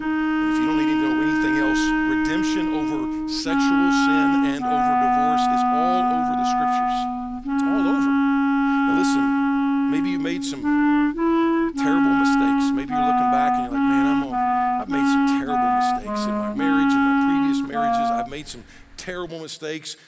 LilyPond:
\new Staff \with { instrumentName = "clarinet" } { \time 4/4 \tempo 4 = 105 dis'1~ | dis'2 cis'2 | b1~ | b4 cis'2.~ |
cis'2~ cis'8 d'4 e'8~ | e'8 cis'2 b4. | cis'4 b4 cis'4 b4 | gis4 cis'2 ais4 | }